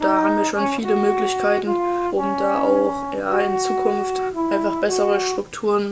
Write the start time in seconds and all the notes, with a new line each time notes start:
0.00 D#4
0.52 C#4
0.82 F#4
1.62 F4
2.13 C#4
3.27 F#4
4.32 E4
4.85 F#4